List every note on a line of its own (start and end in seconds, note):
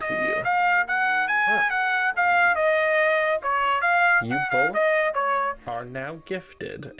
0.00 0.43 D#5
0.44 0.86 F5
0.87 1.27 F#5
1.27 1.70 G#5
1.70 2.13 F#5
2.16 2.55 F5
2.55 3.41 D#5
3.42 3.81 C#5
3.81 4.24 F5
4.30 4.50 F#5
4.50 4.72 F5
4.73 5.14 D#5
5.14 5.57 C#5